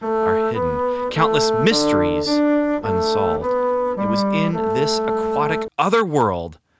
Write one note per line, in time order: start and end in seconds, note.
0.01 0.53 A3
0.53 1.10 B3
1.15 1.69 A3
1.69 2.25 D3
2.25 2.81 D4
2.82 3.39 A3
3.41 3.96 B3
3.96 4.52 G3
4.52 5.65 A3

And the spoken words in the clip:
are hidden, countless mysteries unsolved. It was in this aquatic other world